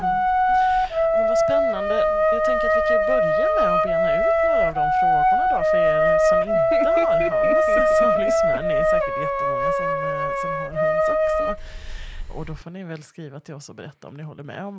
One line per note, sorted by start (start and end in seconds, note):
0.00 0.86 F#5
0.89 1.74 E5
1.74 3.86 D#5
3.86 4.71 E5
4.73 5.58 F#5
5.58 6.44 D#5
6.45 7.30 E5
7.30 8.15 D#5
8.15 8.58 E5
8.59 9.00 D#5
9.00 10.71 C#5
10.71 11.57 D#5